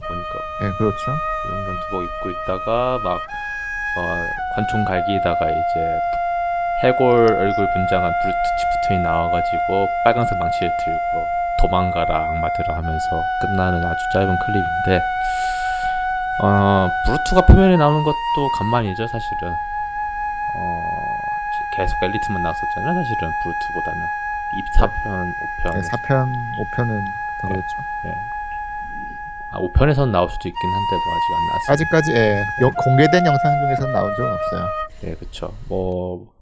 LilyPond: \new Staff \with { instrumentName = "flute" } { \time 4/4 \tempo 4 = 55 dis''2. gis''4 | fis''8 f''2.~ f''8~ | f''2.~ f''8. fis''16~ | fis''1~ |
fis''16 ais''4 gis''2~ gis''8.~ | gis''1~ | gis''1 | ais''4 gis''4 f''4 dis''4 | }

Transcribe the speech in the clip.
보니까 예, 그렇죠. 구형 전투복 입고 있다가 막 어, 관총 갈기다가 이제 해골 얼굴 분장한 브루트 치프트이 나와가지고 빨간색 망치를 들고 도망가라 악마들아 하면서 끝나는 아주 짧은 클립인데 어 브루트가 표면에 나오는 것도 간만이죠 사실은 어 계속 엘리트만 나왔었잖아요 사실은 브루트보다는 4편 5편 예, 4편, 5편은 더 그랬죠. 예. 아 5편에선 나올 수도 있긴 한데 뭐 아직 안 나왔어요 아직까지 예, 여- 공개된 영상 중에서는 나온 적은 없어요. 예, 그쵸. 뭐,